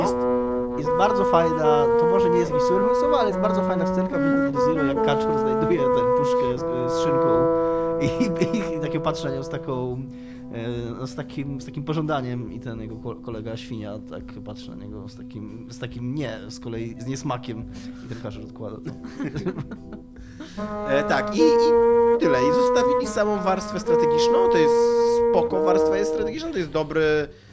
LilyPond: \new Staff \with { instrumentName = "bassoon" } { \time 4/4 \tempo 4 = 73 b,4 b4 ais4 b4 | fis4 cis'8 b16 cis'16 a4 b4 | e1 | b1~ |
b1~ | b1~ | b4 gis4 ais4 b4 | gis4 ais2 dis4 | }